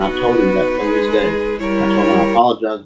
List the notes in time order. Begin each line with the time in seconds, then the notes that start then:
0.00 B3 D#4 F#4 B4
0.79 G#3 G#4
1.58 G3 E4 A#4 C#5